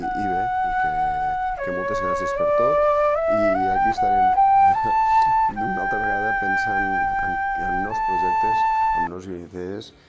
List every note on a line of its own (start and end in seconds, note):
0.00 1.58 F#5
1.58 2.36 C#5
2.36 3.15 D5
3.15 3.54 E5
3.54 3.74 F#5
3.74 3.93 G5
3.95 4.35 F#5
4.35 4.73 G5
4.73 5.52 A5
5.55 7.89 G5
7.89 9.07 A5